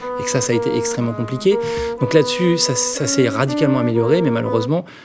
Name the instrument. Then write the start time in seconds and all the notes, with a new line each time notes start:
bassoon
0.00 B3
0.50 A#3
0.97 G#3
1.50 A#3
1.96 B3
2.94 C#4
3.46 D4
3.94 A#3
4.43 B3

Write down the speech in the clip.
et que ça, ça a été extrêmement compliqué. Donc là-dessus, ça, ça s'est radicalement amélioré, mais malheureusement,